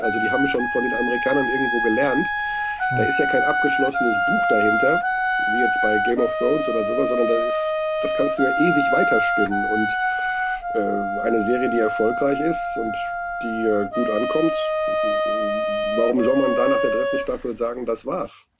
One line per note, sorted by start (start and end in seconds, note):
0.00 0.56 F#5
0.56 2.78 G#5
2.78 3.89 F#5
3.92 5.01 F5
5.01 6.12 F#5
6.16 8.36 D#5
8.36 9.47 F5
9.49 10.59 F#5
10.59 13.91 F5
13.91 16.13 D#5
16.16 17.27 C#5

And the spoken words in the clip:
Also die haben schon von den Amerikanern irgendwo gelernt. Hm. Da ist ja kein abgeschlossenes Buch dahinter, wie jetzt bei Game of Thrones oder sowas, sondern das ist, das kannst du ja ewig weiterspinnen. Und äh, eine Serie, die erfolgreich ist und die äh, gut ankommt, warum soll man da nach der dritten Staffel sagen, das war's?